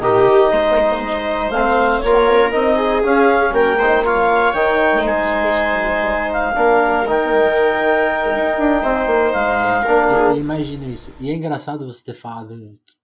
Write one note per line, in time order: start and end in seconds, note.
0.00 0.51 D#3
0.00 1.54 D#4
0.00 0.52 G4
0.00 1.50 D#5
0.52 1.50 G#3
0.52 2.03 C5
1.50 2.00 A3
1.50 2.04 C4
1.50 2.00 F5
2.00 2.53 A#3
2.00 2.52 F4
2.00 2.75 A#4
2.00 2.50 C#5
2.51 3.03 C4
2.51 3.02 D#4
2.51 3.01 D#5
2.75 3.50 G#4
3.02 3.78 C#4
3.02 3.52 C#4
3.02 3.54 F5
3.52 4.53 A#3
3.52 3.79 A#4
3.52 4.04 G5
3.79 4.05 D#4
3.79 4.04 C5
4.05 4.55 F4
4.05 5.01 C#5
4.05 4.53 F5
4.53 5.03 D#3
4.53 6.54 D#4
4.53 5.03 G5
5.01 6.56 G#3
5.01 6.52 C5
5.01 6.32 G#5
6.32 7.07 F5
6.54 7.06 A#3
6.54 7.04 D4
6.54 8.82 A#4
7.07 8.33 D#3
7.07 9.84 D#4
7.07 9.32 G5
8.34 8.57 D#4
8.57 8.83 D4
8.82 9.06 C4
8.82 9.82 C5
9.06 9.31 A#3
9.32 9.85 G#3
9.32 10.33 F5
9.82 10.37 A#3
9.82 10.37 D4
9.82 10.07 A#4
10.12 10.37 G#4